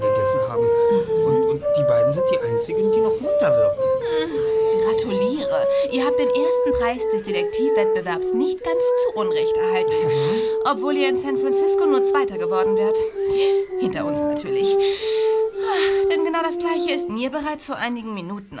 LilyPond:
\new Staff \with { instrumentName = "horn" } { \time 4/4 \tempo 4 = 112 c''4 ais'4 a'4 d''4 | c''8 ais'8 a'4 d''4 c''8 ais'8 | a'4. b'8 cis''4 b'4~ | b'4 a'8 gis'8 a'4 fis'4 |
b'4 a'2. | fis'4 g'2 a'4~ | a'8 g'4 fis'8 d'4 g'4 | a'4 g'4. f'4. | }